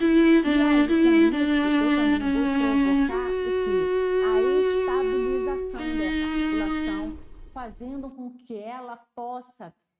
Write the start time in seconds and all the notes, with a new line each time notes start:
0.00 E4
0.43 D4
0.88 E4
1.32 D4
2.20 C#4
3.09 F#4
5.78 D#4